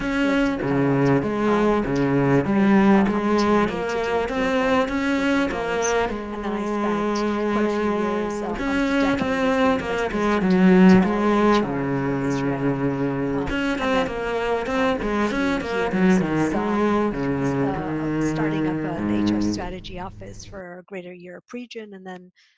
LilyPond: \new Staff \with { instrumentName = "cello" } { \time 4/4 \tempo 4 = 98 cis'4 cis4 gis4 cis4 | g4 gis4 ais4 c'4 | cis'4 ais4 gis2~ | gis2 cis'4 c'4 |
ais8 gis8 fis4 gis4 cis4~ | cis2 cis'8 c'8 ais4 | c'8 gis8 cis'8 ais8 fis8 dis8 gis4 | cis4 dis2 gis,4 | }